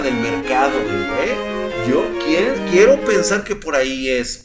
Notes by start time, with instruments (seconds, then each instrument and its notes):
0.00 cello A#3, viola C#4, violin A#4 F#5
0.41 cello C4, viola D#4, violin G#4 G#5
0.66 violin F#5
0.85 cello C#4, viola F4, violin F5
1.07 viola G4, violin A#4
1.26 cello G#3, viola G#4, violin C5 D#5
1.49 viola F#4
1.69 cello A3, viola F4, violin F5
1.91 violin D#5
2.11 cello A#3, violin A#4 C#5
2.33 cello G#3
2.53 cello G3, viola D#4, violin D#5
2.94 cello G#3, violin G#4 C5